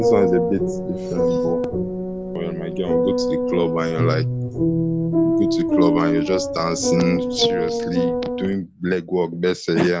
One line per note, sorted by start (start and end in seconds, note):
0.00 0.57 A#3
0.58 1.15 F#3
1.15 1.72 B3
1.72 2.85 F#3
2.87 3.97 B3
3.97 4.54 B2
4.56 5.12 E3
5.12 5.68 E4
5.68 6.25 D4
6.25 6.82 C#4
6.83 7.38 B3
7.38 7.94 A#3
7.94 8.51 B3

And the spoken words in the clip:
This one is a bit different, but when my girl go to the club and you're like, you go to the club and you're just dancing seriously, doing leg work, best here